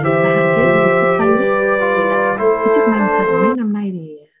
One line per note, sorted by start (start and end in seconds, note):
0.00 0.59 E3
0.00 1.79 G4
0.00 1.21 C5
0.00 1.20 E5
0.62 1.21 F3
1.20 2.38 G3
1.20 2.39 B4
1.20 2.37 D5
1.79 2.37 F4
2.37 3.55 A3
2.37 2.95 E4
2.37 3.55 A4
2.37 3.55 C5
2.96 3.26 D4
3.26 3.55 C4